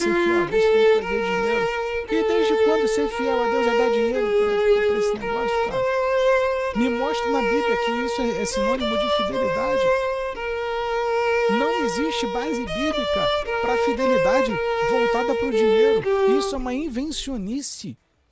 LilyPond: \new Staff \with { instrumentName = "violin" } { \time 4/4 \tempo 4 = 116 f'4 a'4 ais'2 | a'2 ais'2 | gis'2 ais'4 c''4~ | c''4 ais'2.~ |
ais'8 c''8 d''4 c''2 | ais'1~ | ais'8 dis''8 d''4 ais'4 c''4 | ais'2 a'4 g'4 | }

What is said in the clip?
ser fiel a Deus, você tem que trazer dinheiro. E desde quando ser fiel a Deus é dar dinheiro para esse negócio, cara? Me mostra na Bíblia que isso é, é sinônimo de fidelidade. Não existe base bíblica para fidelidade voltada para o dinheiro. Isso é uma invencionice.